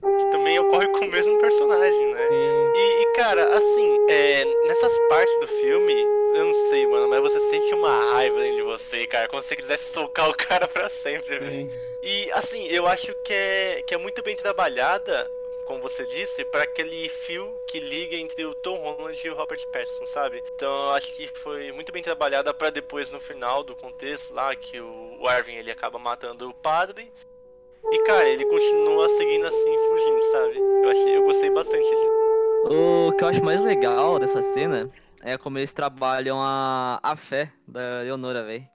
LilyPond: \new Staff \with { instrumentName = "horn" } { \time 4/4 \tempo 4 = 55 g'4 gis'4 ais'4 gis'4 | ais'4 gis'2. | b'1~ | b'1~ |
b'1~ | b'1~ | b'4. a'8 gis'4 a'4 | g'4 a'4 g'2 | }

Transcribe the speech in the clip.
Que também ocorre com o mesmo personagem, né? Sim. E, e, cara, assim, é, nessas partes do filme, eu não sei, mano, mas você sente uma raiva dentro de você, cara, como se você quisesse socar o cara pra sempre, velho. E, assim, eu acho que é, que é muito bem trabalhada, como você disse, para aquele fio que liga entre o Tom Holland e o Robert Pattinson, sabe? Então eu acho que foi muito bem trabalhada para depois, no final do contexto lá, que o o Arvin ele acaba matando o padre. E, cara, ele continua seguindo assim, fugindo, sabe? Eu, achei, eu gostei bastante disso. O que eu acho mais legal dessa cena é como eles trabalham a, a fé da Leonora, velho.